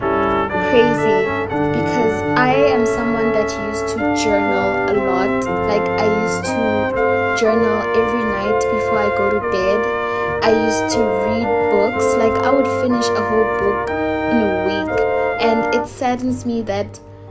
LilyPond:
<<
  \new Staff \with { instrumentName = "trumpet" } { \time 4/4 \tempo 4 = 121 a'4 d''4 e''4 fis''4~ | fis''4 e''2. | f''2 e''4 f''4~ | f''4 g''4 f''4 d''4~ |
d''4 f''2 d''4~ | d''4 g''4 f''2~ | f''2 d''2 | g''2 f''2 | }
  \new Staff \with { instrumentName = "horn" } { \time 4/4 e'4 a'2.~ | a'1~ | a'4 g'2 a'4~ | a'4 c''2 ais'4~ |
ais'4 c''2 ais'4~ | ais'2 c''4 ais'4 | c''2 ais'2~ | ais'2 c''4 ais'4 | }
  \new Staff \with { instrumentName = "trombone" } { \time 4/4 cis'4 d'4. cis'8 d'4~ | d'4 cis'2. | d'2 c'2~ | c'4 dis'4 c'4 f'4~ |
f'1~ | f'4 dis'2 d'4 | c'2 f'2 | dis'2. d'4 | }
  \new Staff \with { instrumentName = "tuba" } { \time 4/4 g4 fis8 d8 a4 d8 e8 | fis8 d8 a2. | d'4 b4 c'4 f4~ | f4 c'4 a4 ais4~ |
ais4 a2 ais4~ | ais4 dis'4 a4 ais4 | a2 ais2 | dis'2 a4 ais4 | }
>>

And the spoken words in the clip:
crazy because I am someone that used to journal a lot. Like, I used to journal every night before I go to bed. I used to read books. Like, I would finish a whole book in a week and it saddens me that